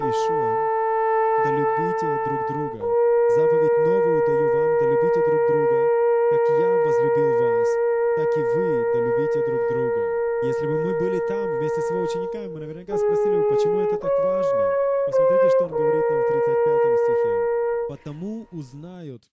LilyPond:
\new Staff \with { instrumentName = "horn" } { \time 4/4 \tempo 4 = 107 a'1~ | a'4 ais'2.~ | ais'1~ | ais'1~ |
ais'1~ | ais'2. gis'4~ | gis'4 cis''2 c''4 | ais'1 | }